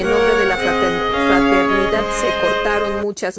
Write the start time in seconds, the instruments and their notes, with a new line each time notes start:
0.00 double bass A#3, clarinet A#4, oboe C#5, violin F#5
0.55 double bass C4, clarinet G#4, oboe D#5
1.11 double bass C#4, violin F5
1.39 oboe C#5
1.68 violin D#5
1.92 double bass G#3, oboe C5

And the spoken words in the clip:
en nombre de la fraternidad se cortaron muchas